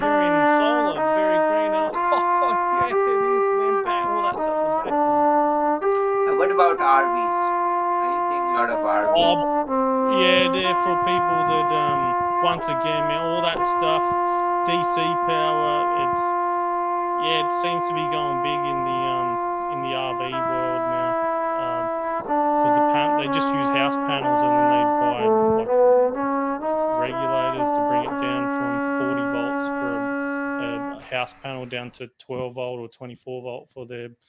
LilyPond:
\new Staff \with { instrumentName = "trombone" } { \time 4/4 \tempo 4 = 62 d'4 dis'4 f'4 g'4 | f'8 dis'8 d'4 g'4 f'4~ | f'4 dis'8 d'8 c'4 f'4~ | f'4 e'4 f'2~ |
f'1~ | f'4 e'2 d'4 | cis'4 d'4 a8 b8 cis'8 dis'8 | e'8 d'8 cis'2. | }